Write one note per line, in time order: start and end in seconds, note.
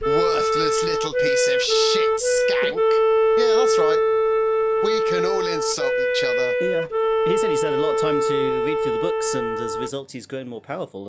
0.01 1.11 A4
1.12 1.67 B4
1.67 2.20 A4
2.20 2.74 B4
2.74 5.77 A4
5.77 6.87 B4
6.90 9.91 A4